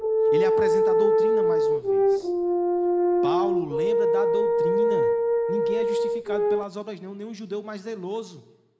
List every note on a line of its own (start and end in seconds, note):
0.00 1.83 A4
1.83 2.20 G4
2.23 3.70 F4
3.70 6.26 A#4
6.26 6.63 G#4